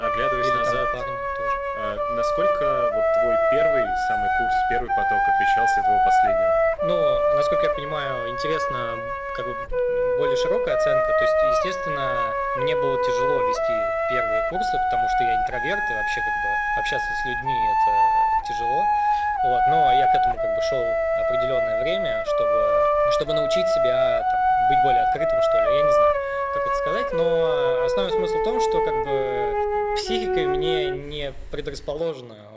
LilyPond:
\new Staff \with { instrumentName = "flute" } { \time 4/4 \tempo 4 = 62 d''4 cis''4 d''4 e''4 | fis''4 g''4 fis''8 e''8 d''4 | cis''2 b'4 dis''4 | cis''4 b'4 e''4 fis''4 |
gis''2 a''4 gis''4 | fis''4 e''2 d''4 | e''4 fis''4 e''8 d''8 cis''4 | b'4 a'4 gis'4 fis'4 | }